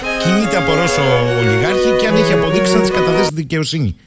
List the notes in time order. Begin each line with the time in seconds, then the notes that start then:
0.00 C4 G#4 D#5 G#5
0.21 F#5
0.41 C#4 C#5 F5
0.85 B3
1.23 A#3 F#4 F#5
1.64 B3 B4 D#5
2.08 E3 G#4 C#5
2.49 F#3 F#4 A#4
2.90 B3 B4 D#5
3.12 A#4